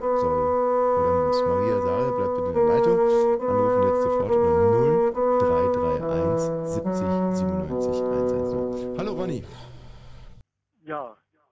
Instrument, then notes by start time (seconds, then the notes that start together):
bassoon
0.00 B3
2.53 A#3
3.38 B3
4.27 A#3
5.13 B3
5.98 E3
6.83 F#3
7.66 B2